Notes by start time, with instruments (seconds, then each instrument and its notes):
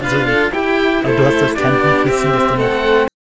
0.00 cello D4 F4, violin B4, oboe F5
0.26 violin A4
0.51 cello E4, violin G4, oboe G5
1.04 cello A3, violin A4, oboe C5
1.54 cello B3 D4, violin G4, oboe D5
2.07 cello C4, oboe E5
2.56 cello A3, violin A4, oboe F#5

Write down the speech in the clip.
Also, aber du hast jetzt kein Buchwissen, dass da noch.